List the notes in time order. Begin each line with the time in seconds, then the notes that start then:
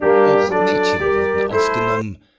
0.00 G3 A#3 D4 G4
0.48 F#3 D4 A4 D5
0.99 G3 G4 A#4
1.50 A3 E4 A4 C5